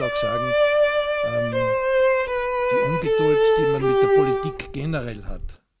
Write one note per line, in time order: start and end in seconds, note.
0.00 1.52 D5
1.52 2.26 C5
2.26 3.02 B4
3.04 3.80 A4
3.80 4.56 G4